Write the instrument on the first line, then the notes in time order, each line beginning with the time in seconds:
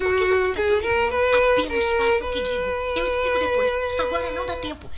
violin
0.00 F#4
0.56 G#4
0.82 A#4
1.10 B4
1.69 A#4
2.20 B4